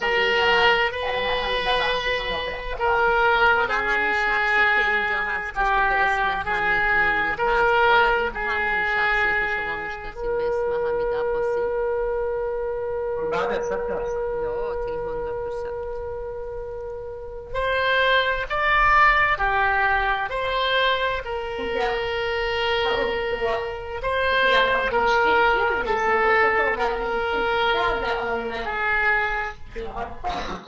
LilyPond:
\new Staff \with { instrumentName = "oboe" } { \time 4/4 \tempo 4 = 65 ais'4 b'2 ais'4 | gis'2 g'4 gis'4 | ais'4 gis'2 ais'4~ | ais'1~ |
ais'2. c''4 | d''4 g'4 c''4 ais'4~ | ais'2 c''4 ais'4 | a'4 ais'2 gis'4 | }